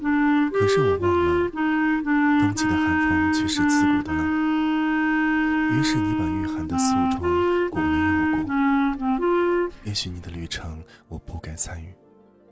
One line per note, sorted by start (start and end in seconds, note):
0.00 0.50 D4
0.51 0.99 G4
0.99 1.49 F4
1.53 2.02 D#4
2.02 2.53 D4
2.54 3.53 D#4
3.53 4.03 D4
4.04 6.68 D#4
6.68 7.19 C4
7.20 7.70 F4
7.72 8.45 D#4
8.45 8.95 C#4
8.97 9.18 C4
9.18 9.69 F4